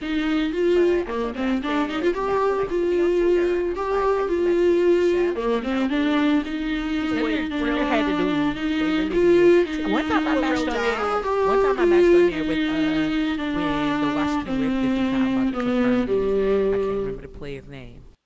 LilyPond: \new Staff \with { instrumentName = "viola" } { \time 4/4 \tempo 4 = 112 dis'4 f'4 ais8 c'8 d'8 dis'16 f'16 | g'4 f'2 g'4 | f'2 ais8 c'8 d'4 | dis'2 d'2 |
dis'4 f'4 dis'2 | ais'8 gis'8 g'4 f'4 dis'4~ | dis'4 d'2 c'4~ | c'4 b4 g2 | }